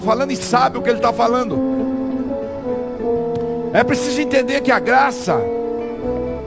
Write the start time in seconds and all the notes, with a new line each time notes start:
0.00 F#3
0.75 C#4
1.50 C4
2.27 C#4
2.62 B3
3.02 A#3
3.78 B3
5.26 A#3
6.01 B3